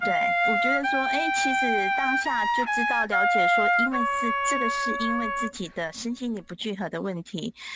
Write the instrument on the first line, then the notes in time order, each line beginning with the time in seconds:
trumpet
0.00 F5
0.83 G5
2.24 A#5
2.66 G#5
3.11 F5
3.91 C#5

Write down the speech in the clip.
对，我觉得说，哎，其实当下就知道了解说，因为是这个是因为自己的身心理不聚合的问题。